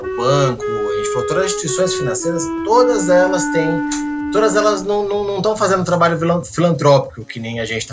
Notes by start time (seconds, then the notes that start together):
0.00 F#4
0.57 G#4
1.64 F#4
2.18 E4
2.70 D4